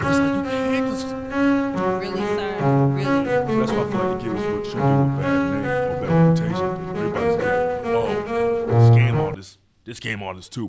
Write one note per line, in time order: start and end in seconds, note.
0.02 0.44 C#4
0.44 1.30 C4
1.30 1.74 C#4
1.74 2.18 F#3
2.18 2.60 G#3
2.60 3.03 C#3
3.03 3.25 C#4
3.25 3.47 B3
3.47 3.69 A3
3.71 3.92 G#3
3.92 4.34 F#3
4.34 4.78 G#3
4.78 5.21 C#3
5.21 5.63 C#4
5.63 6.06 B3
6.08 6.50 E3
6.50 6.94 F#3
6.94 7.15 G#3
7.18 7.39 A#3
7.42 7.83 B3
7.83 8.05 A#3
8.07 8.26 G#3
8.26 8.69 A#3
8.70 9.13 A#2
9.13 9.34 D#3